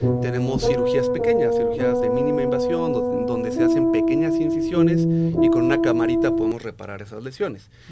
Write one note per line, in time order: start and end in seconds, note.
0.01 0.60 B2
0.62 1.19 B3
1.19 1.78 A#3
1.78 3.56 B3
3.56 4.73 E4
4.73 5.32 E3
5.36 6.52 E4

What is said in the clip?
tenemos cirugías pequeñas, cirugías de mínima invasión, donde, se hacen pequeñas incisiones y con una camarita podemos reparar esas lesiones.